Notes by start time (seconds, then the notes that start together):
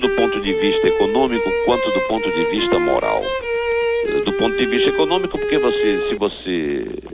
0.01 G4
0.45 A4
1.28 A#4
1.69 C5
2.15 A#4
2.56 F4
2.99 A#4
3.21 C5
3.41 A#4
4.05 G#4
4.26 G4
5.35 G#4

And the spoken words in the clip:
do ponto de vista econômico quanto do ponto de vista moral. Eh, Do ponto de vista econômico, porque você, se você